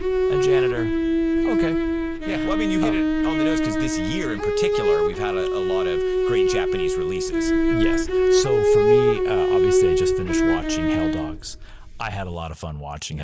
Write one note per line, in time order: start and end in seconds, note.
0.00 0.73 F#4
0.75 2.20 E4
2.20 4.38 D#4
4.38 5.11 G#4
5.15 7.32 F#4
7.32 8.05 E4
8.08 8.43 F#4
8.43 9.15 G#4
9.15 10.24 F#4
10.28 10.61 E4
10.61 11.34 D#4